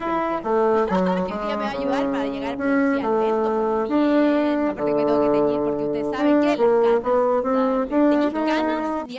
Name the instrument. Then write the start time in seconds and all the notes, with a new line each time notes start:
bassoon
0.00 E4
0.44 A3
0.89 F#3
1.29 G#3
1.70 C#3
2.57 C#4
3.01 A3
3.88 D4
4.76 D3
6.16 D4
6.57 A#3
7.02 B3
7.42 C4
7.90 D4
8.32 D#4